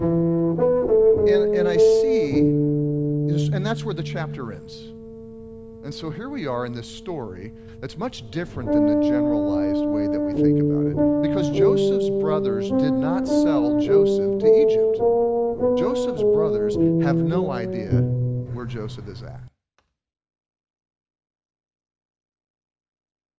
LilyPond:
\new Staff \with { instrumentName = "tuba" } { \time 4/4 \tempo 4 = 104 e4 b8 a8 gis4 a4 | d2 a2~ | a1~ | a2. d'4~ |
d'2 d4 d'4 | g2 c'4 d'4 | g4 a4 ais4 b4 | gis4 e4 fis4 b,4 | }